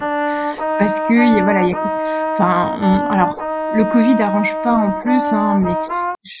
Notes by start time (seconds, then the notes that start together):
0.00 D4
0.59 D#4
1.15 D4
1.72 D#4
2.80 D4
3.40 D#4
5.05 D4
5.63 D#4
5.89 F4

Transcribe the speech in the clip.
parce que voilà, y a, enfin, alors le Covid arrange pas en plus, hein, mais